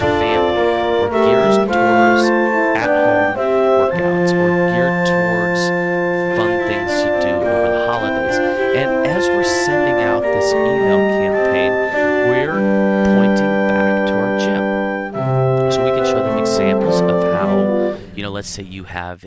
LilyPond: <<
  \new Staff \with { instrumentName = "clarinet" } { \time 4/4 \tempo 4 = 107 d''2 e''4 f''4 | a''4 g''4 e''4 a''4~ | a''1~ | a''4~ a''16 g''2~ g''8.~ |
g''16 a''2 ais''4.~ ais''16~ | ais''16 a''2 g''4.~ g''16~ | g''2. e''4~ | e''2 d''2 | }
  \new Staff \with { instrumentName = "horn" } { \time 4/4 a'4 ais'2 c''4~ | c''4 d''4 c''2~ | c''1~ | c''16 d''2 c''4.~ c''16~ |
c''4~ c''16 d''2 dis''8.~ | dis''4~ dis''16 d''4 b'4.~ b'16~ | b'2. g'4~ | g'4 a'2 g'8 f'8 | }
  \new Staff \with { instrumentName = "horn" } { \time 4/4 f'2 g'4 f'4~ | f'8 e'8 d'4 g'4 f'4~ | f'1~ | f'2~ f'16 e'8 f'8 g'8 e'16~ |
e'16 f'2 g'4.~ g'16~ | g'4~ g'16 fis'4 d'4.~ d'16~ | d'2. c'4~ | c'2. b4 | }
  \new Staff \with { instrumentName = "double bass" } { \time 4/4 d'8 c'8 ais4 a8 g8 a4~ | a4 b4 c'4 f4~ | f2.~ f16 f'8 e'16~ | e'16 d'8 c'8 ais4 c'8 d'8 e'8 c'16~ |
c'16 f'8 e'8 d'8 c'8 ais8 a8 g8.~ | g16 c'4 d'4 g4.~ g16~ | g2. c4 | c'8 b8 a8 g8 f4 g4 | }
>>